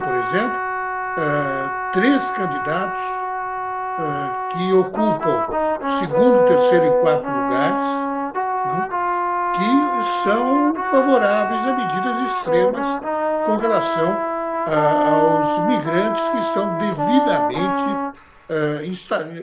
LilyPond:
\new Staff \with { instrumentName = "trombone" } { \time 4/4 \tempo 4 = 106 fis'1~ | fis'1~ | fis'8. dis'8 e'8 dis'8 cis'8 b4~ b16~ | b8. cis'2 fis'4 f'16~ |
f'2. fis'4~ | fis'2 b8 cis'8 dis'4 | e'2 d'2 | e'2 d'4 cis'4 | }